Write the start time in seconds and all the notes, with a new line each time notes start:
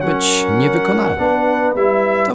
0.00 F#3 C#4 A#4 F#5
1.18 B3 D4 B4
1.75 G3 E4 E5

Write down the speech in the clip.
być niewykonalne. To